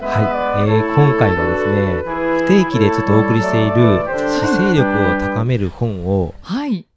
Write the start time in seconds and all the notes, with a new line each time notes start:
0.00 G#3 B3 B4 E5
0.33 D5
0.66 A3 E4 A4 C#5
1.34 D3 F#4 B4
2.04 E3 E4 G#4
2.70 A3 A4 C#5
3.05 G3
3.37 F#3 A3 D5
3.76 E3
4.05 D3 D4 G4 C5
4.41 F#4
4.76 G3 G4 B4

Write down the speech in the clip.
はい、えー、今回はですね不定期でちょっとお送りしているはい姿勢力を高める本を、はい。